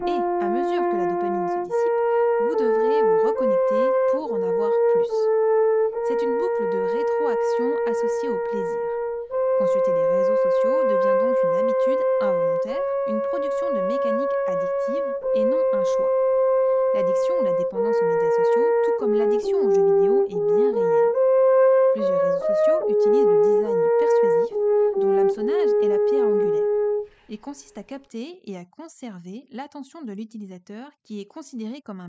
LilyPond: \new Staff \with { instrumentName = "horn" } { \time 4/4 \tempo 4 = 71 f'2 ais'4 a'4 | c''4 ais'4 a'4 ais'4~ | ais'2. c''4~ | c''2. cis''4~ |
cis''2 c''2~ | c''4 ais'4. gis'8 g'4 | gis'8 ais'8 c''4 cis''8 dis''8 gis'4 | ais'4 gis'8 g'8 gis'2 | }